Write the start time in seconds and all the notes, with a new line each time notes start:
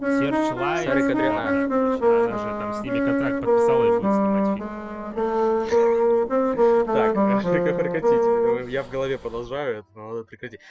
0.00 C#4
0.30 D#4
0.55 F4
0.86 C#4
1.12 D#4
1.43 C#4
1.69 C4
2.00 A#3
2.29 G#3
2.85 C#4
3.44 A#3
4.01 G3
4.58 G#3
5.15 A3
5.69 A#3
6.29 C4
6.56 A#3
6.85 A3
7.14 G3
7.42 F3
8.01 A#3